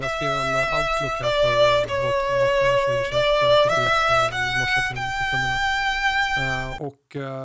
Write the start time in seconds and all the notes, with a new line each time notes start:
0.02 E5
1.22 D5
1.88 C#5
3.11 D5
3.69 E5
4.31 F#5
4.95 G5